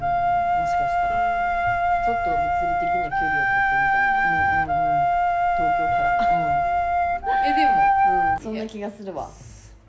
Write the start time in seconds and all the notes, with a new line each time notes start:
0.00 F5
3.10 G5
4.67 F5
7.20 G5